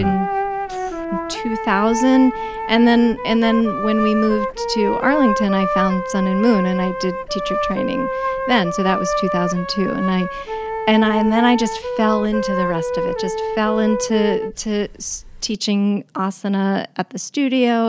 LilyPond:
\new Staff \with { instrumentName = "flute" } { \time 4/4 \tempo 4 = 132 g'4. fis'8 e'4 a'4~ | a'2. b'8 c''8 | d''4. c''8 ais'4 c''4 | d''4 c''2. |
d''4 c''2 d''4~ | d''4 cis''2 a'4~ | a'2 b'4 c''4 | b'4 a'4 b'4 a'4 | }